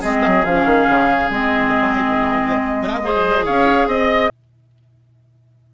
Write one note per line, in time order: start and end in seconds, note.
0.00 0.25 G#3
0.00 0.45 C4
0.00 3.00 G#4
0.00 0.44 D#5
0.26 0.45 F#3
0.44 0.65 F3
0.44 1.30 C#4
0.44 1.30 F5
0.65 0.86 D#3
0.88 1.29 C#3
1.29 3.44 G#3
1.29 3.02 C4
1.29 3.45 D#5
3.02 4.30 G#4
3.02 3.45 C5
3.45 3.87 C#4
3.45 3.87 C#5
3.45 3.88 F5
3.87 4.29 C4
3.87 4.30 D#5